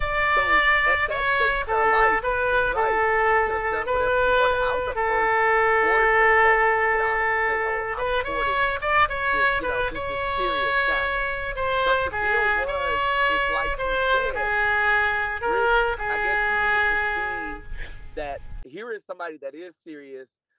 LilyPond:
\new Staff \with { instrumentName = "oboe" } { \time 4/4 \tempo 4 = 109 d''2 cis''4 a'4 | b'4 a'2 b'4~ | b'4 a'2.~ | a'2~ a'8 b'8 cis''4 |
d''8 cis''4 b'8 cis''2~ | cis''4 c''4 gis'4 cis''4~ | cis''4 c''4 gis'2 | ais'4 gis'2. | }